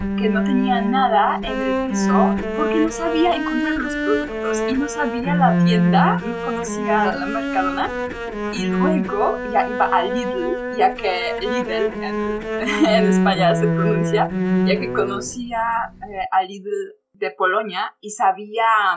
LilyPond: \new Staff \with { instrumentName = "cello" } { \time 4/4 \tempo 4 = 126 g2. c'4 | g4 a4 ais4 dis'4 | d'4 a4 ais4 f4~ | f4 ais4 gis4 cis'4~ |
cis'8 b8 ais8 gis8 fis4 b4~ | b2. ais4 | b8 a8 gis4 a8 gis8 fis4 | e2 fis4 b,4 | }